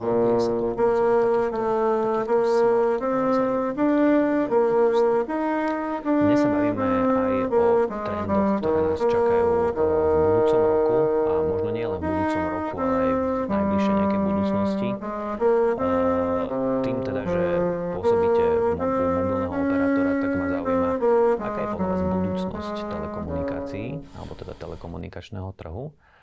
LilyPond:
\new Staff \with { instrumentName = "bassoon" } { \time 4/4 \tempo 4 = 80 ais,4 ais4 a4 ais4 | c'4 d'4 ais4 dis'4 | d'4 c'4 ais8 gis8 g8 dis8 | ais4 dis2. |
dis'4 c'4 g2 | gis8 ais8 c'4 c4 f4 | ais4 c'4 cis'4. c'8 | ais8 gis8 fis4 gis4 cis4 | }